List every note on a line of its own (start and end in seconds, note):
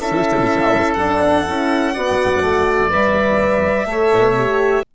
0.00 0.97 C#4
0.00 0.97 E4
0.00 1.93 A4
0.00 0.93 E5
0.93 1.45 D4
0.93 1.46 D4
0.93 2.87 F#5
1.47 1.96 C#4
1.47 1.94 E4
1.93 2.40 B3
1.93 2.89 F#4
1.93 3.87 D5
2.40 2.89 A3
2.89 3.85 G3
2.89 3.86 B4
2.89 4.83 E5
3.85 4.82 A3
3.85 4.36 A4
3.85 4.83 C#5
4.37 4.83 G4